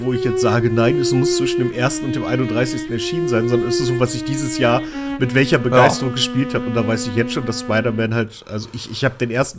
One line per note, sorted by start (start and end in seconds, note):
0.00 0.58 F#4
0.58 1.73 F4
1.73 2.87 D#4
2.87 4.03 F4
4.04 4.90 D#4
4.91 5.20 C#4
5.20 8.06 B3